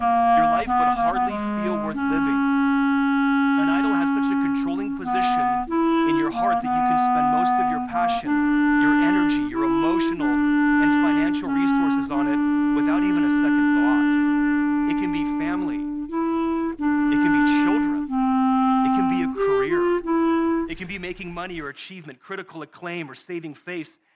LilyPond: \new Staff \with { instrumentName = "clarinet" } { \time 4/4 \tempo 4 = 93 ais4 b8 ais16 b16 gis4 cis'4~ | cis'2.~ cis'8. b16~ | b8. e'4 ais8 b4.~ b16~ | b16 ais8 d'2 e'4 d'16~ |
d'4.~ d'16 cis'4 d'4~ d'16~ | d'1~ | d'4 e'4 d'2 | c'2 g'8 f'8 e'4 | }